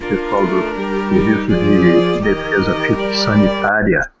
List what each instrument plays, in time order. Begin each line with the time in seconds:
0.00 cello A#3, viola D4, violin F4 A#4
0.38 cello A3
0.76 cello G3, violin G4
1.12 viola D#4
1.47 cello F3, viola F4, violin G#4 D5
2.19 cello D#3, viola G4, violin A#4 D#5
2.93 cello G3, violin D5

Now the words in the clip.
pessoal do Serviço de Defesa Sanitária,